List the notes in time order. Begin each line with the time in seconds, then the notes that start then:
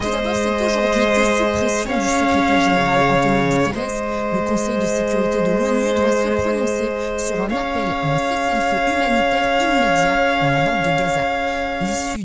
0.00 G#3 G#4 C5 D#5
1.85 C#4 C#5 F5
2.76 C#3
3.73 G#3 C5 D#5
7.48 C#4 C#5 F5